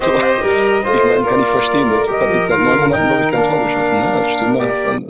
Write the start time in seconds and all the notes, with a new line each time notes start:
0.00 C4 G4 C5 D#5
0.42 G3 A#4
0.83 A3 F4 C5
1.22 A#3 A#4 D5
1.87 A3
2.07 G3 G4 D#5
2.28 F3
2.49 D#3 F4 F5
2.69 D3
2.92 D#3 D#4 G5
3.32 A#3 D4 F5
4.59 G4 D5